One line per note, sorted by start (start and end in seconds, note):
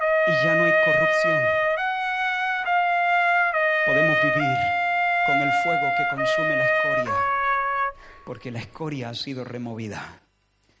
0.00 1.76 D#5
1.76 2.65 F#5
2.65 3.53 F5
3.53 4.39 D#5
4.39 6.16 F5
6.17 7.05 D#5
7.05 7.94 C#5